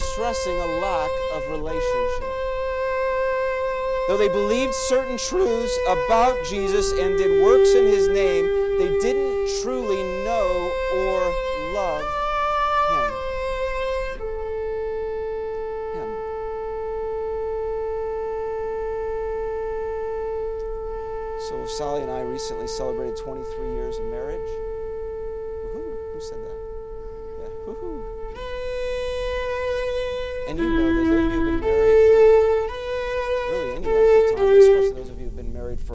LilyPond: \new Staff \with { instrumentName = "viola" } { \time 4/4 \tempo 4 = 55 c''4. b'8 c''2~ | c''4 b'4 g'2~ | g'4 c''2 d''4 | c''4 a'2.~ |
a'1~ | a'1~ | a'2 b'2 | e'4 a'4 b'4 a'8 g'8 | }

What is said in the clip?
stressing a lack of relationship. Though they believed certain truths about Jesus and did works in his name, they didn't truly know or love him. Him. So, Sally and I recently celebrated 23 years of marriage. Woohoo! Who said that? Yeah, woohoo! And you know this. Those of you who have been married for really any length of time, but especially those of you who have been married for